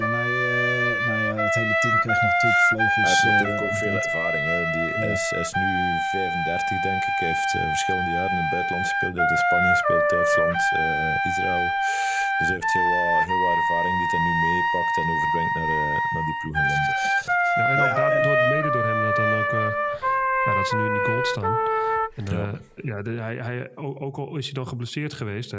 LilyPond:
\new Staff \with { instrumentName = "trumpet" } { \time 4/4 \tempo 4 = 87 d''2 e''4 f''4 | g''4 e''2. | g''1~ | g''4~ g''16 f''4 d''4 g''8.~ |
g''2~ g''16 a''4 ais''8.~ | ais''1 | g''4 f''4 dis''4 d''4~ | d''4 c''4 b'4 a'4 | }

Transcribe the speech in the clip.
En hij, nou ja, het hele team kreeg natuurlijk vleugels. Hij heeft natuurlijk ook veel ervaring. Hè. Die ja. is, is nu 35, denk ik. Hij heeft verschillende jaren in het buitenland gespeeld. Hij heeft in Spanje gespeeld, Duitsland, Israël. Dus hij heeft heel wat heel wat ervaring die hij nu meepakt en overbrengt naar, uh, naar die ploeg in Limburg. Ja, en ook ja, en... Door, mede door hem dat dan ook... Uh, ja, dat ze nu in die gold staan. En ja, uh, ja de, hij, hij, ook al is hij dan geblesseerd geweest, hè,